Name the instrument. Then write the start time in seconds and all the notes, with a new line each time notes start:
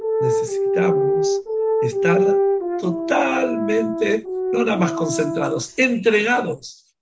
horn
0.00 A4
0.47 G4
1.45 A4
1.91 G4
2.60 F4
2.81 E4
4.24 F#4
4.69 E4